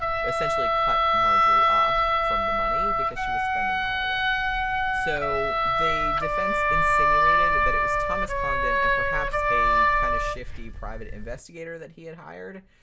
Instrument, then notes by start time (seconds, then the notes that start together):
oboe
0.00 E5
3.16 F#5
5.20 E5
6.21 D5
8.28 C#5
9.32 D5